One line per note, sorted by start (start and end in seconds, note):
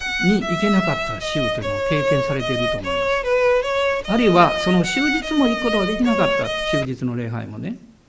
0.00 0.40 F#5
0.41 1.20 E5
1.20 1.60 D#5
1.61 2.39 C#5
2.39 2.79 D#5
2.84 3.23 C#5
3.23 3.62 B4
3.62 4.02 C#5
4.04 4.83 D#5
4.83 5.21 F#5
5.21 6.02 D#5
6.04 6.44 C#5
6.44 6.84 D#5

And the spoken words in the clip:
に行けなかった週というのを経験されていると思います。あるいはその終日も行くことができなかった終日の礼拝もね。